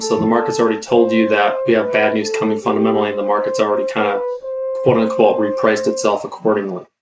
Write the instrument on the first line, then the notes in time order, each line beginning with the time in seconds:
horn
0.00 A4
0.87 C5
1.75 B4
2.20 A4
2.62 G4
3.09 C5
3.95 B4
4.41 C5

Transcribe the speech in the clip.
So the market's already told you that we have bad news coming fundamentally, and the market's already kind of quote unquote repriced itself accordingly.